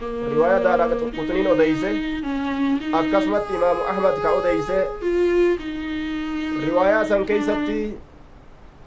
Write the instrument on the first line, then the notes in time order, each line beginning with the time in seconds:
viola
0.00 A#3
1.12 D#4
2.23 C#4
2.80 D#4
3.34 G#4
5.01 F4
5.59 D#4
7.29 D4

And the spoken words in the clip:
رواية دارا قطنين أديسة. akkasumatti imaamu ahmad ka odeyse riwaayaa san keeysatti